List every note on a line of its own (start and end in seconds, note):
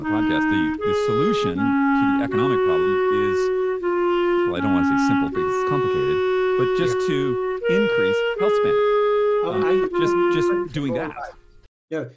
0.00 0.76 D#4
0.77 1.53 G#4
1.53 2.28 C#4
2.28 3.79 F#4
3.79 4.54 F4
4.54 5.30 C#4
5.31 7.59 F#4
7.60 8.36 A#4
8.36 9.49 G#4
9.49 9.87 F#4
9.90 10.66 F4